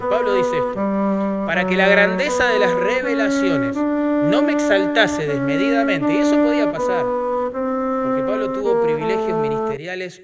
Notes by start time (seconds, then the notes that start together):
0.00 B3
0.75 G3
1.53 F#3
2.25 B3
3.01 C#4
3.73 D4
5.26 C#4
5.99 D4
6.75 B3
7.52 C4
8.64 A#3
8.99 A3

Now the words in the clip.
Pablo dice esto, para que la grandeza de las revelaciones no me exaltase desmedidamente, y eso podía pasar, porque Pablo tuvo privilegios ministeriales